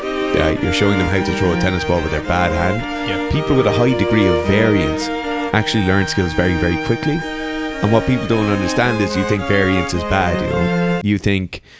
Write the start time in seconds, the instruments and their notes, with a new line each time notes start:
0.00 cello C4, viola D#4, violin G4 D#5
0.55 cello A#3, viola D4, violin A#4
0.62 violin F5
0.88 cello G#3
1.12 cello G3, viola D#4, violin G5
1.41 cello F3
1.68 cello D#3
1.97 violin C5
2.08 violin D5
2.23 cello G#3, violin C5 F5
2.78 cello A#3, viola D4, violin A#4
3.32 cello D#3, viola G4, violin D#5
3.88 cello A#3, viola F4, violin D5
4.43 cello G3, viola D#4, violin D#5
4.72 cello D#3
4.98 cello A#3, violin F5
5.22 viola D4
5.53 cello D#3, viola D#4, violin G5
7.20 cello D#4, viola A#4, violin D#5
7.72 cello C#4
8.28 cello C4, viola D#4, violin G#5
8.83 cello G#3, viola G#4, violin C5
9.09 violin F#5
9.36 cello C#4, violin C#5 F5
9.92 cello G#3, violin C5 D#5
10.21 cello F#3
10.47 cello F3, viola A4, violin F5